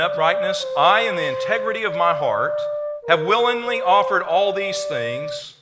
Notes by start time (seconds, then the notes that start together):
0.00 D5
0.60 C5
1.83 D5
3.03 A#4
3.63 C5
4.24 D5